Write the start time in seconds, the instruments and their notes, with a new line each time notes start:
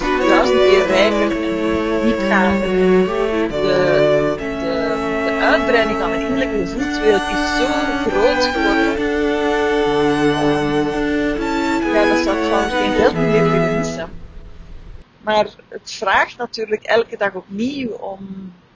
0.00 cello B3, viola D4, violin F#4 B4
0.20 viola E4, violin C#5
0.43 viola F#4, violin B4 D5
0.67 cello A3
0.84 cello G#3, viola E4, violin E5
1.09 violin D5
1.28 cello A3, violin A4 C#5
2.17 cello G3
2.64 cello F#3, viola F#4
3.06 cello A3, viola G4
3.31 viola E4
3.50 cello D3, viola F#4, violin D5
4.38 cello A3, viola C#4, violin E5
6.77 cello D4, viola D4, violin F#5
7.65 cello C#4
8.08 cello B3, violin B4 G5
8.53 cello C#4, viola E4, violin A4
8.96 viola D4, cello D4, violin F#5
9.86 cello D3
10.93 cello D4
11.37 cello C#4, viola E4, violin A5
11.81 cello B3, violin G#4 G#5
12.25 cello A3, violin C#5 F#5
12.69 cello B3, viola D#4, violin B4
12.94 violin A4
13.12 cello E3, viola B3, violin G#4 E5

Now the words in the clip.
duizend keer rijker en diepgaander. En de, de, de uitbreiding van mijn innerlijke gevoelswereld is zo groot geworden. Um, ja, dat zou ik voor geen geld meer willen missen. Maar het vraagt natuurlijk elke dag opnieuw om,